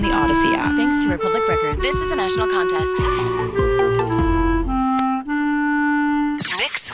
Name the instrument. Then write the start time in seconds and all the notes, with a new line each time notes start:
clarinet
0.01 E4
0.58 D4
1.17 A4
1.77 F#4
3.52 G4
4.06 E4
4.64 C4
5.25 D4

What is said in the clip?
the Audacy app. Thanks to Republic Records. This is a national contest. Mix